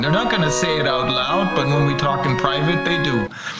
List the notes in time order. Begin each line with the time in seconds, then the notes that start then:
0.00 D#4 F#4 D#5 A#5
0.35 C#4
0.43 B3
0.67 A#3
0.85 B3 G#5
1.07 G#3
1.24 C#4 F4 C#5
1.46 B3 D#4
1.69 A#3 F4
1.88 G#3
2.06 F#3 F#4 A#5
2.47 C#4 G#5
2.86 F4
3.08 B4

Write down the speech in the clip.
They're not going to say it out loud, but when we talk in private, they do.